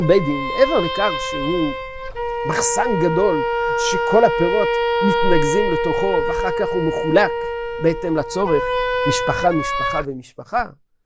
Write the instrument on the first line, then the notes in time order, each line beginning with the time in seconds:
oboe
0.00 C5
2.14 A#4
8.45 B4
9.49 C#5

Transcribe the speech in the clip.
בית דין, מעבר לכך שהוא מחסן גדול, שכל הפירות מתנקזים לתוכו, ואחר כך הוא מחולק בהתאם לצורך, משפחה, משפחה ומשפחה,